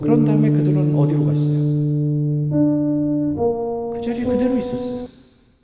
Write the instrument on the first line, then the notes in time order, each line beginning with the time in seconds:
tuba
0.00 D3
2.51 D4
3.37 A#3
4.24 B3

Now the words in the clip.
그런 다음에 그들은 어디로 갔어요? 그 자리에 그대로 있었어요.